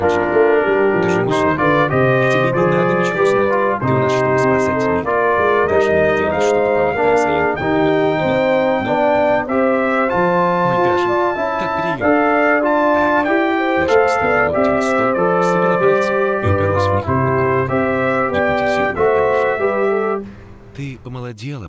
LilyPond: <<
  \new Staff \with { instrumentName = "trumpet" } { \time 4/4 \tempo 4 = 95 ais'2 c''8 d''8 dis''4 | d''2 c''2 | d''4 dis''4 f''2 | g''2. e''4 |
a''2. f''4 | a''4 g''4 f''4 e''4 | d''2. c''4 | e''4 g''4 e''2 | }
  \new Staff \with { instrumentName = "horn" } { \time 4/4 f'4 g'4. b'8 c''4~ | c''4 b'4 g'4. a'8 | ais'2 c''4 ais'8 gis'8 | g'4 c''4 d''4 c''4~ |
c''4. d''8 e''4 d''4~ | d''4. c''4 d''4 c''8~ | c''2 b'4 g'4 | c''4 d''4 c''4 b'8 a'8 | }
  \new Staff \with { instrumentName = "trombone" } { \time 4/4 d'2 dis'8 f'8 g'4 | gis'4 g'8 f'8 dis'2 | f'4 dis'2 d'4 | dis'2 d'4 g'4 |
f'2 e'4 a'4 | f'4 g'4 a'4 g'4 | a'4 g'4. f'8 e'4 | g'2 fis'4 g'4 | }
  \new Staff \with { instrumentName = "tuba" } { \time 4/4 ais8 a8 g8 f8 dis8 d8 c4 | f4 g4 c4 c'4 | ais8 gis8 g4 gis4 ais4 | dis4 c'4 b4 c'4 |
f4 f'4 cis'4 d'4~ | d'4 e'4 a8 b8 c'4 | f4 g4 g,4 c4 | c'4 b4 a4 g4 | }
>>